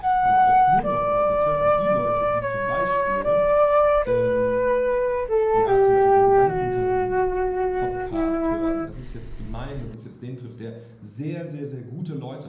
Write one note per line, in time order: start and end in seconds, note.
0.00 0.81 F#5
0.82 2.41 D5
2.41 3.22 C#5
3.23 4.04 D5
4.05 5.27 B4
5.28 5.67 A4
5.67 6.48 G4
6.48 8.10 F#4
8.10 8.91 E4